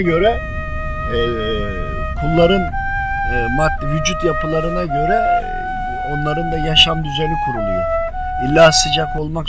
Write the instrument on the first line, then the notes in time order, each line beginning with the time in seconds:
flute
0.03 D#5
2.16 F5
2.70 G5
3.77 D#5
4.87 F5
5.40 F#5
7.02 G#5
7.56 E5
8.10 F#5